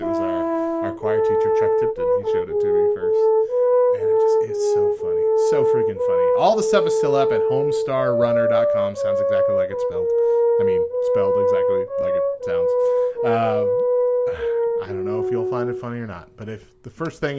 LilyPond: \new Staff \with { instrumentName = "horn" } { \time 4/4 \tempo 4 = 121 e'2 a'2 | b'8 a'8 gis'4 a'4 b'4 | a'4 gis'4 a'2 | b'4 a'2. |
d''2 cis''4. b'8 | ais'2 b'2 | cis''4 b'4. ais'8 b'4~ | b'4 ais'4 fis'2 | }